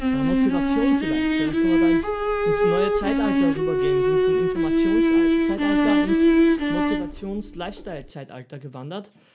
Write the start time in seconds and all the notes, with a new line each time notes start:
0.00 C4
0.49 C#4
1.01 D#4
1.53 E4
2.03 G#4
3.03 C#4
3.55 F#4
4.55 E4
5.57 D4
6.07 E4
6.59 D4